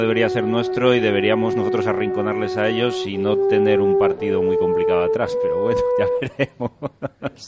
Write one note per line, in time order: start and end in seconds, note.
0.00 3.10 F#4
3.12 4.16 G4
4.18 5.21 A4
5.21 6.24 B4